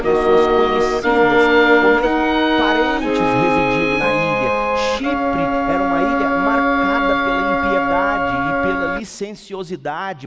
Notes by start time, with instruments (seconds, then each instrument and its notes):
0.00 bassoon D#3, viola A#3, saxophone F#4, oboe D#5
1.02 bassoon A#3, viola D4, saxophone A#4, oboe F5
2.01 bassoon D#4, viola D#4, oboe F#5
3.00 bassoon C4, saxophone G#4, oboe G#5
3.99 bassoon G#3, viola G#4, saxophone C5
5.00 bassoon C#4, saxophone C#5, oboe F5